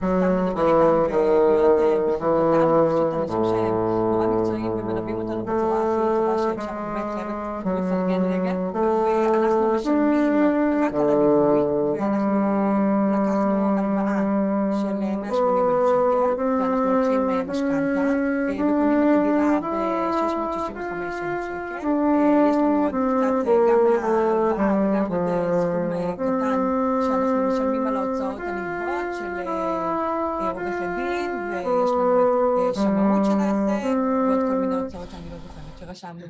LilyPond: \new Staff \with { instrumentName = "bassoon" } { \time 4/4 \tempo 4 = 55 fis8 e8 dis4 e4 a,4~ | a,4 a4 gis4 fis4 | a4 d'4 d4 g4~ | g2 b4 c'4 |
cis'4 d'4 e'4 f'4 | d'4 c'8 ais8 a8 g8 f4 | c'2 f'4 e'4 | f'4 b4 g4 c'4 | }